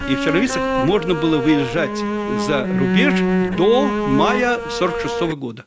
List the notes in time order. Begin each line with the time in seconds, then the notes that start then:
0.00 C#4
0.48 C4
0.88 A#3
1.75 G#3
2.64 F#3
3.54 G#3
4.41 A#3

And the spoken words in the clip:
И в Черновицах можно было выезжать за рубеж до мая 1946 года.